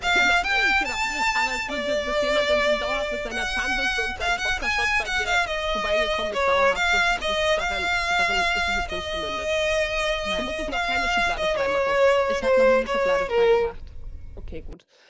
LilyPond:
\new Staff \with { instrumentName = "violin" } { \time 4/4 \tempo 4 = 140 f''4 g''4 a''2 | d''2.~ d''8. fis''16~ | fis''4.~ fis''16 f''8 fis''8 gis''4 fis''16~ | fis''16 f''8 dis''2 cis''4 f''16~ |
f''8. dis''4 f''2~ f''16~ | f''8. dis''2.~ dis''16~ | dis''4 f''4. dis''8 cis''4~ | cis''4 c''4 cis''4 ais'4 | }